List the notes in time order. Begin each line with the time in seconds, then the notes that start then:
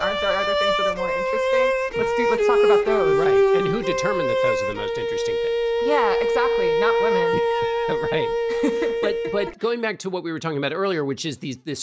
0.00 D5
0.96 C5
1.92 A#4
2.38 G#4
2.85 G4
3.82 C5
4.74 A#4